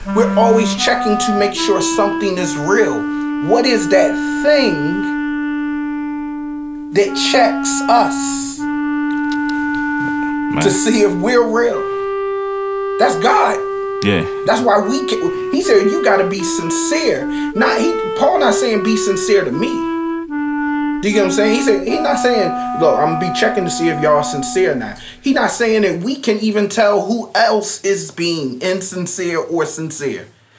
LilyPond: \new Staff \with { instrumentName = "clarinet" } { \time 4/4 \tempo 4 = 77 g4 b4 e'4 d'4~ | d'1~ | d'4 cis'2 d'4~ | d'2. g'4~ |
g'2. fis'4 | g'4 e'4 d'8 a'4 g'8 | fis'4 e'4 d'4 cis'4 | b1 | }